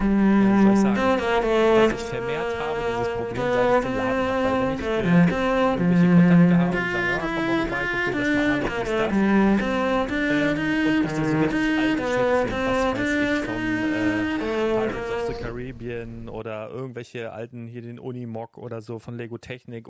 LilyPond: \new Staff \with { instrumentName = "cello" } { \time 4/4 \tempo 4 = 125 g2 c'8 ais8 a4 | ais2. b4 | c'2 a8 f8 c'4 | f2 f'4 e'4 |
f'4 d'4 ais8 a8 g4 | c'4 d'4 dis'4 dis4 | dis'4 b4 c'4 d'4 | dis'2 a4 ais4 | }